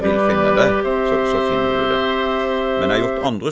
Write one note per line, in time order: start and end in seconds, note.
0.00 0.83 G3
0.00 3.27 G4
0.00 0.83 B4
0.00 0.82 D5
0.83 3.27 C4
0.83 3.27 C5
0.83 3.27 E5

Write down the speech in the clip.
vil finne det, så, så finner du det. Men jeg har gjort andre